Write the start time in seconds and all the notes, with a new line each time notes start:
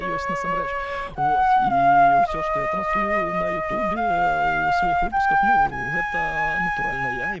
0.00 C#5
1.15 F#5
1.70 F5
2.26 D#5
3.95 F5
5.11 G5
5.70 G#5